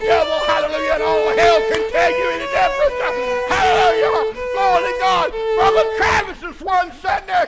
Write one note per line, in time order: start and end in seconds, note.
0.00 0.21 A4
0.21 0.69 D5
0.72 0.96 C#5
0.97 1.90 A4
1.90 2.39 B4
2.39 2.87 C#5
2.87 3.60 B4
3.61 4.34 A4
4.34 5.31 B4
5.31 6.27 A4